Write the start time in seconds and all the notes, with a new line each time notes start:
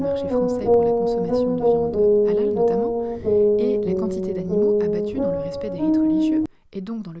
0.00 C#4
0.30 B3
0.65 A#3
1.28 B3
1.60 A#3
1.93 G#3
2.55 A#3
3.24 G#3
3.85 F#3
4.48 G#3
5.16 C#4
5.78 D#4